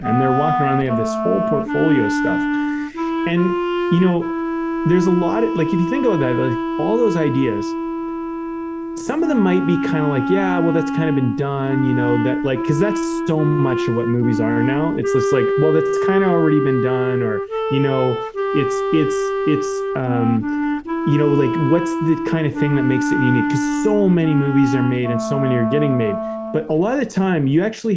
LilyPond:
\new Staff \with { instrumentName = "clarinet" } { \time 4/4 \tempo 4 = 72 b4 a4 d'4. e'8 | f'4 e'2.~ | e'2. cis'4~ | cis'2 d'4 e'4 |
f'4 d'4 g'2~ | g'4 a'4 g'2 | c'8 d'8 e'2 d'4~ | d'4 cis'4 a2 | }